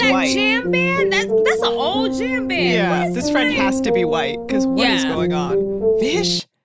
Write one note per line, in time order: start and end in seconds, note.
0.00 0.63 C4
0.63 0.95 F3
0.96 1.28 G3
1.28 1.59 A3
1.59 1.91 A#3
1.93 2.56 C4
2.56 3.21 F3
3.21 3.53 D4
3.54 3.86 C4
3.86 4.49 A#3
4.49 5.13 C4
5.15 5.48 F3
5.48 5.80 G3
5.80 6.12 A3
6.12 6.40 F3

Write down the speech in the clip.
that white. jam band? That's that's an old jam band. Yeah, is this friend name? has to be white because what is Yeah. going on? Fish?